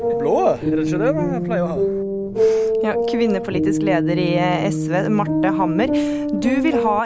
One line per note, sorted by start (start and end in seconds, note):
0.00 0.58 A#3
0.62 1.16 D#3
1.16 1.74 F3
1.74 2.33 G3
2.35 2.92 A3
2.92 3.50 A#3
3.51 5.25 D#3
5.25 5.84 D#4
5.87 6.42 D4
6.42 6.70 C4
6.70 6.99 A#3